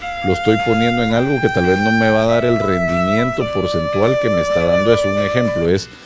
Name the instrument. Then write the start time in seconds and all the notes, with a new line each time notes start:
violin
0.00 F5
1.14 G5
2.28 E5
3.40 D5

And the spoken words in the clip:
lo estoy poniendo en algo que tal vez no me va a dar el rendimiento porcentual que me está dando eso. Un ejemplo es,